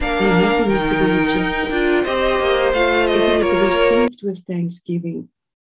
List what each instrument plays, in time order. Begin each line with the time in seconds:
0.00 cello A#3, viola D4, violin A#4 F5
0.67 cello D#3, viola D#4, violin G5
1.36 cello D#4
1.70 cello D4, viola F4
2.03 cello C4, viola G4, violin C5 D#5
2.39 cello A#3
2.72 cello A3, viola F4, violin F5
3.07 violin D#5
3.40 cello A#3, violin A#4 C#5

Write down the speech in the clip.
and nothing is to be rejected if it is received with thanksgiving